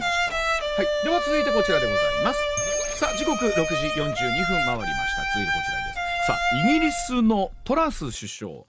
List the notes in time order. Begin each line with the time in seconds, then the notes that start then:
0.00 F5
0.31 E5
0.60 D5
3.02 D#5
4.15 F5
4.80 G5
5.95 F5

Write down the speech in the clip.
はい。では続いてこちらでございます。さあ時刻6時42分回りました。続いてこちらです。さあイギリスのトラス首相